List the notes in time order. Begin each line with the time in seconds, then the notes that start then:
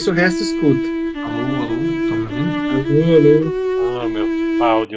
0.00 E4
1.14 D4
1.68 E4
2.30 D4
2.84 E4
3.42 F#4
4.01 E4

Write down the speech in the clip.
se o resto escuta. Alô, alô, tá me ouvindo? Alô, alô. Ah, meu pau de